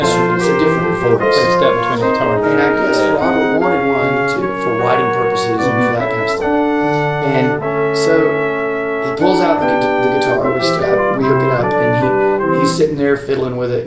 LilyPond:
<<
  \new Staff \with { instrumentName = "trumpet" } { \time 4/4 \tempo 4 = 150 c''2. dis''4 | cis''4 c''4 ais'2 | fis''4 f''2 cis''4~ | cis''2 d''4 e''4 |
fis''2. e''4~ | e''2. fis''4 | g''2 e''4 d''4 | c''4 d''4 b'4 c''4 | }
  \new Staff \with { instrumentName = "horn" } { \time 4/4 a'4 ais'4 a'8 ais'8 c''4~ | c''8 ais'4 gis'4. g'4 | gis'2. ais'4~ | ais'2 b'4 a'4~ |
a'1~ | a'1 | g'2~ g'8 c''8 b'4 | g'4 a'4 g'2 | }
  \new Staff \with { instrumentName = "trombone" } { \time 4/4 f'4 g'2 f'4~ | f'4 dis'2.~ | dis'4 cis'2. | fis'2. e'4 |
d'2. cis'4~ | cis'2. d'4~ | d'2 c'8 g'4 f'8 | e'4 d'2 c'4 | }
  \new Staff \with { instrumentName = "tuba" } { \time 4/4 f4. e8 f8 g8 a8 f8 | ais4 c'8 cis'8 dis'2 | c'4 cis'4 cis4 fis4~ | fis2 b4 cis'4 |
d'4 d2 a4~ | a2. d'4 | b2 c'8 e8 g4 | c4 fis4 g4 e4 | }
>>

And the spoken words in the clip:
instrument. It's a different voice. It's like a step between a guitar and a And I guess Yeah. Robert wanted one to for writing purposes and for mm-hmm. that kind of stuff. And so he pulls out the, the guitar. We st- uh, we hook it up, and he he's sitting there fiddling with it